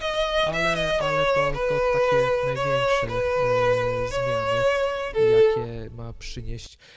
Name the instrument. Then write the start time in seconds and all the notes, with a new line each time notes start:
violin
0.00 D#5
0.52 E5
0.75 D#5
1.00 C#5
1.54 B4
2.55 C#5
3.08 B4
4.10 C#5
5.13 A4